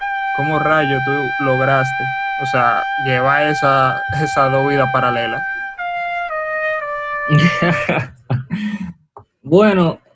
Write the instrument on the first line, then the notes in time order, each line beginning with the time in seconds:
trumpet
0.00 G5
5.78 F5
6.29 D#5
6.80 D5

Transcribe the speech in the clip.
cómo rayo tú lograste, o sea, llevar esa, esa dos vidas paralelas? bueno,